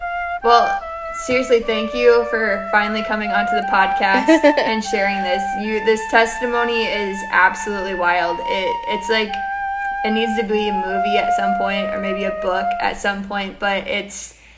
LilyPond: \new Staff \with { instrumentName = "flute" } { \time 4/4 \tempo 4 = 149 f''4 g''4 e''2 | d''2 e''2 | f''4 g''4 a''2 | g''2 a''2~ |
a''1 | ais''2. g''4~ | g''2 gis''4 f''4~ | f''4 dis''2 f''4 | }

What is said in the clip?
Well, seriously, thank you for finally coming onto the podcast and sharing this. You this testimony is absolutely wild. It it's like it needs to be a movie at some point or maybe a book at some point, but it's